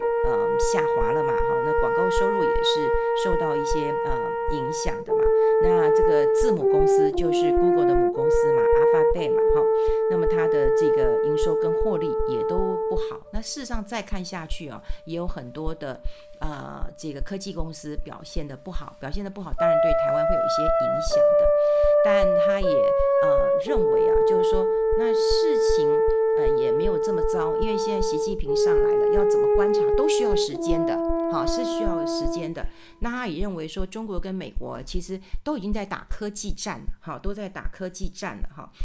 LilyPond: \new Staff \with { instrumentName = "horn" } { \time 4/4 \tempo 4 = 59 ais'1~ | ais'4 a'4. g'8 f'4 | ais'4 a'2.~ | a'4 d''2.~ |
d''2.~ d''16 e''8.~ | e''8. d''4. cis''4 a'8.~ | a'1 | gis'2 e'2 | }